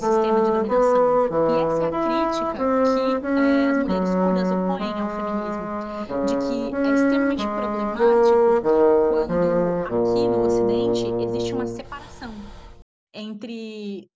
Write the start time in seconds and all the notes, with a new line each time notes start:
0.00 A3
0.68 B3
1.29 E3
1.91 E4
2.57 C4
3.21 C#4
3.87 F#3
4.78 G#3
6.07 C#3
6.71 C#4
7.37 G#3
7.97 A#3
8.62 D#3
9.28 F3
9.88 A#2